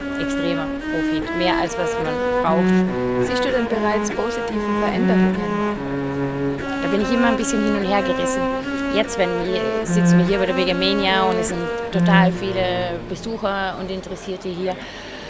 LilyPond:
\new Staff \with { instrumentName = "cello" } { \time 4/4 \tempo 4 = 146 cis'2 dis'4 e'4 | ais4 b4 fis4 b,4 | b8 ais8 gis4 ais4 gis4 | fis4 gis4 cis2 |
cis'4 c'4 cis'4 c'4~ | c'4 cis'4 ais4 a4 | f4 ais8 c'8 cis'4 a4 | ais4 f4 ais,2 | }